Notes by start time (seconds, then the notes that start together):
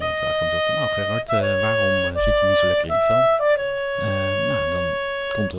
0.00 D#5
1.28 E5
1.41 C#5
2.14 D5
2.88 E5
3.39 D5
3.56 C#5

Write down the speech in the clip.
uh, vraag ik mezelf van, nou Gerard, uh, waarom zit je niet zo lekker in je vel? nou, dan komt er